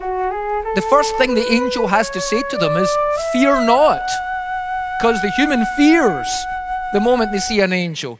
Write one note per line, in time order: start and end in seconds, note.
0.00 0.30 F#4
0.30 0.62 G#4
0.64 1.26 A4
1.26 1.89 B4
1.91 2.54 C#5
2.54 3.17 D5
3.17 3.77 E5
3.77 7.56 F#5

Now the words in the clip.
the first thing the angel has to say to them is, Fear not, because the human fears the moment they see an angel.